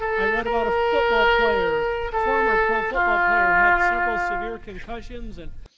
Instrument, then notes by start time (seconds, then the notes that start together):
oboe
0.00 A4
0.45 A#4
2.12 A4
2.94 F4